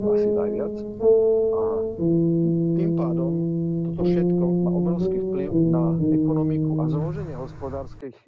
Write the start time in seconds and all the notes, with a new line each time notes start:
0.00 G#3
1.00 A3
1.99 E3
3.99 F3
4.98 F#3
5.50 E3
5.98 D#3